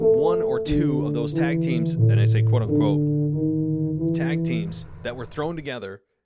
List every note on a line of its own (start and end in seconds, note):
0.00 0.66 A3
0.66 1.32 D3
1.32 1.97 E3
1.97 2.64 A2
2.68 3.33 D3
3.33 3.98 D#3
3.98 4.64 E3